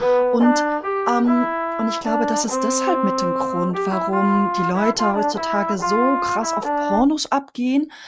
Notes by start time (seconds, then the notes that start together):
0.00 B3
0.42 D4
0.83 G4
1.27 E4
2.04 D4
2.49 C4
3.73 G4
3.91 E4
4.12 F4
4.75 E4
4.98 F4
5.14 D4
5.37 E4
5.81 F4
6.41 E4
6.63 D4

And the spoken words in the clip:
Und, ähm, und ich glaube, das ist deshalb mit dem Grund, warum die Leute heutzutage so krass auf Pornos abgehen,